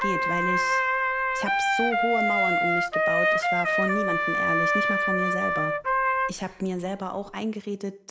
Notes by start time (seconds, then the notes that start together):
0.00 C5
1.46 G5
1.92 F5
2.92 D#5
3.42 F5
3.64 D#5
3.88 D5
5.84 C5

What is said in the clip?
geht, weil ich, ich habe so hohe Mauern um mich gebaut. Ich war vor niemandem ehrlich, nicht mal vor mir selber ich habe mir selber auch eingeredet,